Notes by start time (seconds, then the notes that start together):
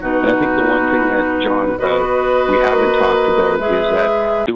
0.00 B2 D#4 F#4 B4
1.78 B3 F#4 B4 D#5
2.70 A#3
3.58 G#3 G#4 E5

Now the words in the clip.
and I think the one thing that John uh, we haven't talked about is that there